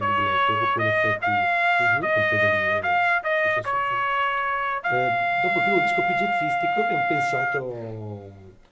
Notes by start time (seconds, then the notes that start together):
0.00 C#5
0.78 D#5
1.21 F5
2.02 D#5
2.83 F5
3.23 D#5
3.65 C#5
4.83 F5